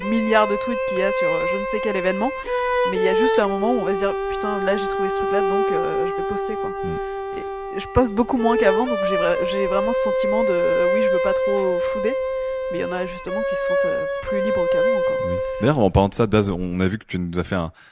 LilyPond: \new Staff \with { instrumentName = "violin" } { \time 4/4 \tempo 4 = 122 c''1~ | c''4 b'4 a'4 g'4~ | g'1~ | g'1~ |
g'4 a'4 d''4 c''4~ | c''1~ | c''2. cis''4~ | cis''4 c''2. | }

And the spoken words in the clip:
milliards de tweets qu'il y a sur euh, je ne sais quel événement. Mais il y a juste un moment où on va se dire putain, là j'ai trouvé ce truc-là, donc euh, je vais poster quoi. Mm. Et je poste beaucoup moins qu'avant, donc j'ai vra- j'ai vraiment ce sentiment de euh, oui, je veux pas trop flouder. Mais il y en a justement qui se sentent euh, plus libres qu'avant encore. Oui. D'ailleurs, en parlant de ça, Daz, on a vu que tu nous as fait un,